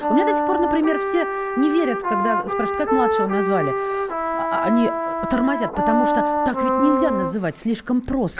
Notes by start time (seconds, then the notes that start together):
0.00 D4
0.83 G4
2.03 F4
2.47 G4
2.86 A4
3.29 G4
4.09 E4
5.75 D4
6.53 C4